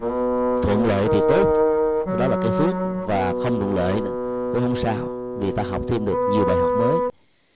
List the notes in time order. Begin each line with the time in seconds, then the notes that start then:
0.00 B2
1.04 D#3
2.05 F#3
3.08 B2
6.10 B3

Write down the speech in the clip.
Thuận lợi thì tốt đó là cái phước và không thuận lợi cũng không sao vì ta học thêm được nhiều bài học mới